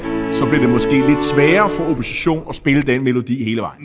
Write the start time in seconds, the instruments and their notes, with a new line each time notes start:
0.00 cello A2, viola C#4, violin E4 A4
0.96 cello D3, viola D4, violin F#4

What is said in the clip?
så bliver det måske lidt sværere for opposition at spille den melodi hele vejen.